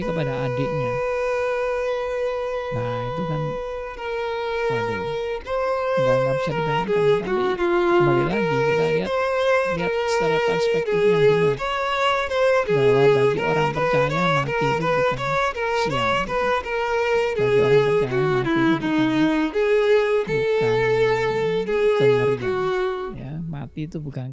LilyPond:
\new Staff \with { instrumentName = "violin" } { \time 4/4 \tempo 4 = 83 b'1~ | b'4. ais'2 c''8~ | c''4 ais'8 gis'8 fis'8 f'4 ais'8~ | ais'8 c''4 ais'4. gis'4 |
cis''4 c''8 gis'4 ais'8 b'8 cis''8 | ais'8 b'8 cis''8 ais'8 cis''8 b'8 ais'4 | gis'4 fis'8 e'8 dis'4 gis'4 | a'2 gis'4 fis'4 | }